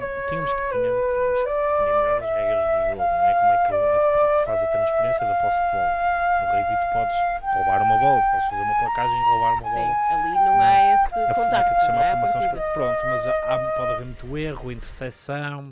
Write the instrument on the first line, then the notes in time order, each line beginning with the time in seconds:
flute
0.00 C#5
0.71 B4
1.45 D5
2.20 E5
2.97 F5
3.71 D5
4.45 E5
5.18 F5
7.41 G5
8.49 G#5
8.86 A#5
9.63 G#5
10.33 G5
11.11 F5
12.55 D#5